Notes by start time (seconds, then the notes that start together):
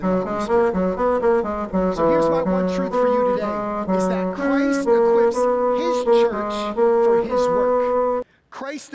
0.02 F#3
0.24 G#3
0.47 A#3
0.73 F#3
0.96 B3
1.21 A#3
1.42 G#3
1.72 F#3
1.95 E3
2.44 F#3
2.90 B3
3.41 G#3
3.86 F#3
4.37 C#4
4.84 A#3
5.32 B3
6.04 A#3
6.31 G#3
6.75 A#3
7.28 B3